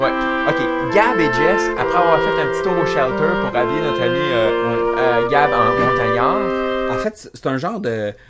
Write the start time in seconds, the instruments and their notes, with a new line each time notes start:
0.00 bassoon C4, clarinet E4, oboe G4, flute C5
0.46 bassoon B3
0.88 bassoon A3, oboe A4
1.32 clarinet F4
1.75 bassoon E3, clarinet G4, oboe A#4
2.64 bassoon F3, oboe A4
3.06 bassoon G3, oboe A#4
3.51 bassoon A3, clarinet F4, oboe C5
3.97 bassoon F3
4.42 bassoon A#3, flute D5
4.85 oboe A#4
5.29 bassoon B3, clarinet G4, oboe D5
6.18 bassoon C4, oboe C5, flute D#5